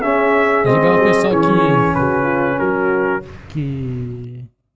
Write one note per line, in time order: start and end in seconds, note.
0.00 0.64 C#4
0.00 1.95 G#4
0.00 0.65 E5
0.64 0.96 G#3
0.64 1.29 C4
0.64 1.30 D#5
0.97 1.29 F#3
1.29 1.95 E3
1.29 3.22 C#4
1.29 1.94 C#5
1.94 2.60 C#3
1.94 2.22 F#4
1.94 2.58 B4
2.22 2.54 F4
2.58 3.24 F#3
2.58 3.22 F#4
2.58 3.23 A#4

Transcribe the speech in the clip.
É legal o pessoal que. Que.